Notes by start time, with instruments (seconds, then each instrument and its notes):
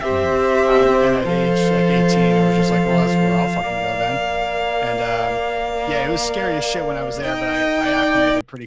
0.00 cello C4, viola G4, violin C5 E5
1.24 cello F3, viola A4, violin F5
3.62 cello A#3, viola A#4, violin D5
7.21 cello D#4, violin D#5 G5
7.84 violin D5